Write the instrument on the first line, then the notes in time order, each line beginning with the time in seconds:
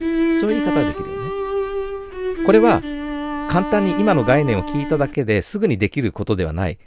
viola
0.00 E4
0.48 D4
0.93 G4
2.11 F#4
2.36 E4
2.82 D4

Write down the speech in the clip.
そういう言い方はできるよね。これは簡単に今の概念を聞いただけですぐにできることではない。